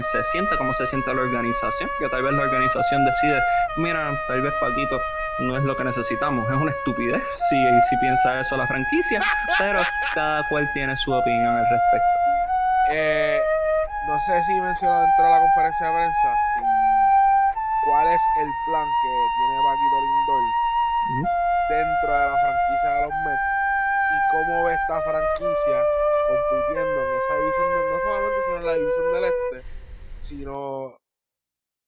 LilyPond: \new Staff \with { instrumentName = "flute" } { \time 4/4 \tempo 4 = 65 dis''4 cis''4. dis''8 f''4 | dis''2 cis''2 | f''8 fis''8 gis''2. | f''4. fis''8 dis''4 gis''4 |
g''4 gis''4 g''4 a''4 | ais''2. f''4~ | f''4 g''2 dis''8 d''8~ | d''4 c''2 b'4 | }